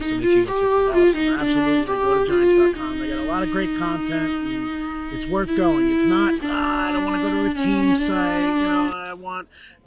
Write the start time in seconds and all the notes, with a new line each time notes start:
0.00 D#4
0.22 F4
0.47 G4
0.93 F4
1.13 D#4
1.40 D4
1.86 G4
2.28 F4
2.75 D#4
5.47 E4
6.41 D4
7.55 C#4
7.98 D4